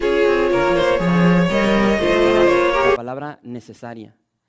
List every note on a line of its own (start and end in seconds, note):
0.00 0.25 C#4
0.00 0.97 F4
0.00 0.50 G#4
0.00 1.50 C#5
0.26 0.51 C4
0.51 0.99 A#3
0.51 0.75 A#4
0.75 1.00 C5
0.97 1.49 F3
0.97 1.47 G#4
0.97 2.00 C#5
1.50 1.98 G3
1.50 1.99 A#4
1.50 2.47 D#5
1.98 2.47 A3
1.98 2.73 F4
1.98 2.71 C5
2.47 2.96 A#3
2.47 2.96 C#5
2.71 2.96 G4
2.71 2.84 A#4
2.85 2.96 G#4